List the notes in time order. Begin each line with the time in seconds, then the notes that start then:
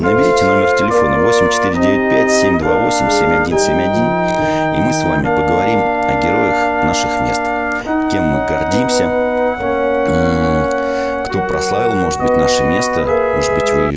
0.00 A3 F4 C5 F5
0.89 A#3 A#4 D5
1.73 C4 D#4 G4 D#5
2.60 A#3 D4 A#4 F5
3.05 G#3
3.50 G3 D#4 G5
3.92 F3
4.38 D#3
5.22 A#3 D4 F5
7.84 D#4 F#5
8.29 C#4
8.70 B3 B4
9.57 A#3 C#4 C#5
11.29 F#3 F#4 A#4
12.19 B3 B4 D#5
13.05 A#3 G#4 E5
13.47 G#3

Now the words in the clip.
наберите номер телефона 8495-728-7171, и мы с вами поговорим о героях наших мест. Кем мы гордимся, кто прославил, может быть, наше место. Может быть, вы